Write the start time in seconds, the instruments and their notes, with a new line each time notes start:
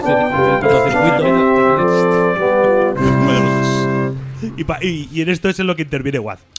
0.00 tuba B3, trombone D4, horn D5, trumpet G5
0.32 tuba G3, trombone F4, horn B4
0.61 tuba A3, trombone E4, horn C5, trumpet F5
0.92 tuba B3, trombone D4, horn D5
1.20 tuba C4, trombone C4, horn G4, trumpet E5
1.77 tuba F3, horn A4, trumpet D5
2.35 tuba G3, trombone B3, horn G4
2.66 horn F4
2.96 tuba C3, trombone G3, horn E4, trumpet C5